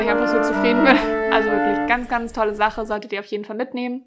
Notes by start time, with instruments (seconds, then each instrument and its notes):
0.00 bassoon A#3, clarinet D4, oboe F4, flute D5
0.27 bassoon A3
0.51 bassoon G3, oboe A#4, flute E5
0.99 bassoon A3, oboe A4
1.23 clarinet C#4
1.44 bassoon D3, clarinet D4, flute F5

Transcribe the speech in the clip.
ich einfach so zufrieden bin. Also wirklich ganz, ganz tolle Sache, solltet ihr auf jeden Fall mitnehmen.